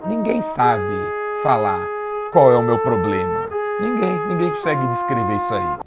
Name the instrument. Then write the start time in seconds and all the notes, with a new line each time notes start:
trombone
0.00 D#4
0.60 G#4
2.32 A4
3.50 G#4
4.63 F4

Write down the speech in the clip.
ninguém sabe falar qual é o meu problema. Ninguém, ninguém consegue descrever isso aí.